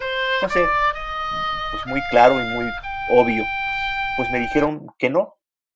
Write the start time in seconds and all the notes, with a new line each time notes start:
0.00 C5
0.49 D5
0.94 D#5
1.86 F5
2.83 G5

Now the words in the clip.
no sé, pues muy claro y muy obvio. Pues me dijeron que no.